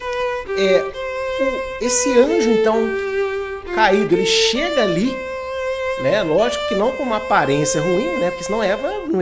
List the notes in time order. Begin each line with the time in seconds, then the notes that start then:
0.00 B4
0.46 G4
0.93 C5
1.81 B4
2.27 A4
2.72 G4
3.66 F4
3.87 G4
4.12 A4
4.54 D5
5.04 C5
6.38 D5
6.82 C5